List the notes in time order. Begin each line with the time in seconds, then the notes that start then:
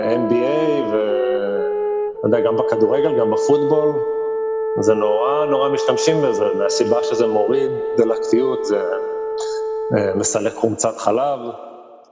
0.00 E4
1.06 F#4
1.43 G#4
2.14 A4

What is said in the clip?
NBA, ואתה יודע, גם בכדורגל, גם בפוטבול, זה נורא נורא משתמשים בזה, מהסיבה שזה מוריד דלקתיות, זה מסלק חומצת חלב,